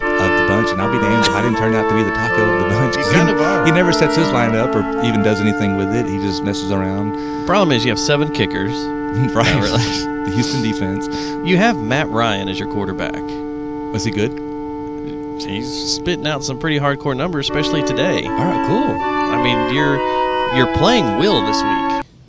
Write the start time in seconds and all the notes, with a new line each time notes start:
0.00 D4 F4 A4 D5
0.76 G3 E4 A#4
1.50 A3 A4 C#5
2.27 F3 F4 D5
3.01 A#3 D4
3.42 F4
3.78 A3 A#4 E5
4.15 G3
4.53 A3 C#4 A4
4.95 F5
5.30 D3 D4
6.06 F#5
17.46 D4 F#4
18.22 C#4 E4 A5
18.98 D4 F#4 D5
19.36 C5
19.72 D#4 B4 A#5
20.50 E4 G#5
21.27 C#4 C#5 A5